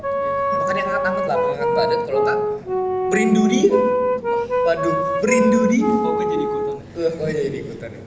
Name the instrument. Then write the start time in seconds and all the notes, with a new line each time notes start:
saxophone
0.00 C#5
1.31 B4
1.56 A#4
2.08 G#4
2.63 F#4
3.68 B4
4.21 A#4
4.47 B4
4.73 C#5
5.24 B4
5.77 G#4